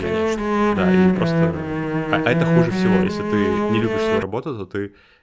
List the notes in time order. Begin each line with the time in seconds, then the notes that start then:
0.00 A3
0.38 G#3
0.76 F#3
1.19 E3
1.53 D#3
2.29 E3
2.70 F#3
3.06 G#3
3.83 A3